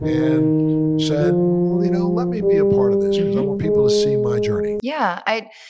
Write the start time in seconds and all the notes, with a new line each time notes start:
0.01 D#3
1.18 F3
2.40 G3
3.62 G#3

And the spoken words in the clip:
and said, well, you know, let me be a part of this because I Mhm. want people to see my journey. Yeah, I